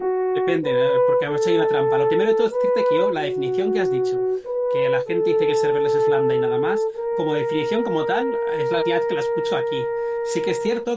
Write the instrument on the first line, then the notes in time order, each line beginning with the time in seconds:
horn
0.00 F#4
0.63 B4
1.26 A4
2.51 B4
3.16 F#4
4.44 B4
5.06 A4
6.94 A#4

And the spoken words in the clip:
Depende, ¿eh? porque hemos hecho una trampa. Lo primero de todo es decirte que yo, la definición que has dicho, que la gente dice que serverless es lambda y nada más, como definición como tal, es la primera que la escucho aquí. Sí que es cierto